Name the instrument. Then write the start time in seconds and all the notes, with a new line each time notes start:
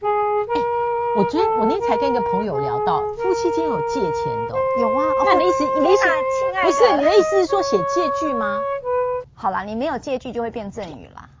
saxophone
0.01 G#4
0.47 A#4
1.33 A4
1.78 A#4
2.49 G#4
3.16 A#4
4.51 C5
6.53 C#5
7.00 D#5
7.46 C#5
8.81 B4